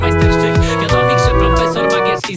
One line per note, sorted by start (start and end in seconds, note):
0.00 0.89 E3
0.00 0.89 E4
0.00 0.65 G#4
0.00 0.66 B4
0.67 0.87 A#4
0.67 0.87 C#5
0.87 1.32 B2
0.87 1.33 F#4
0.87 1.75 B4
0.87 1.29 D5
1.29 1.76 E3
1.29 1.51 G4
1.29 1.73 C#5
1.51 1.73 E4
1.75 2.20 F#3
1.75 1.97 C#4
1.75 2.19 A#4
1.75 2.19 D5
1.97 2.19 F#4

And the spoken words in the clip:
majsterszczyk. Wiadomik, że profesor Magierski